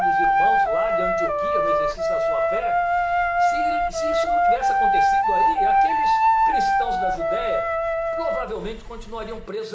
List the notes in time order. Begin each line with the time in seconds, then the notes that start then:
0.00 G5
0.66 E5
1.27 D5
1.97 E5
2.60 F5
3.93 E5
4.24 F5
4.60 G5
5.22 A5
5.55 G5
5.87 A5
6.52 G5
6.84 F#5
7.17 E5